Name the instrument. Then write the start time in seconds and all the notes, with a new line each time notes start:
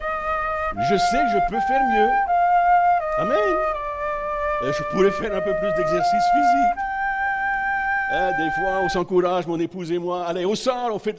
flute
0.00 D#5
0.75 F5
1.52 G5
2.26 F5
3.00 D#5
3.73 D5
5.25 D#5
5.98 F5
6.75 G5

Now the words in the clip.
Je sais que je peux faire mieux. Amen. Euh, je pourrais faire un peu plus d'exercice physique. Hein, des fois, on s'encourage, mon épouse et moi, allez, au sol, on fait de